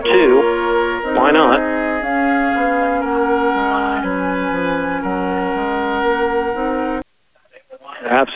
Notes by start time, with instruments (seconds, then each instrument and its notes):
0.00 bassoon A#3, clarinet F4, oboe A#4, flute C#5
1.02 bassoon C4, clarinet D#4, flute D#5
1.53 oboe G#4
2.01 bassoon C#4, clarinet C#4, flute F5
2.55 bassoon B3
3.00 bassoon A#3, oboe A#4, flute F#5
3.54 bassoon G#3
4.02 bassoon F#3, oboe B4, flute G#5
4.51 bassoon F3
5.01 bassoon F#3, oboe A#4, flute F#5
5.55 bassoon G#3
6.02 bassoon A#3
6.52 bassoon C4, clarinet D#4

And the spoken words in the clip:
two. Why not? Perhaps